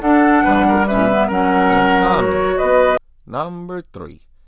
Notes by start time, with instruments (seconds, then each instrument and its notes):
0.00 bassoon D4, clarinet D4, oboe A4, flute F#5
0.43 bassoon G3, oboe B4
0.67 oboe A#4
0.87 clarinet C#4, oboe B4, flute E5
1.09 clarinet B3
1.27 bassoon F#3, clarinet C#4, oboe A#4, flute F#5
2.13 clarinet F#4, flute C#5
2.57 bassoon B3, oboe B4, flute D#5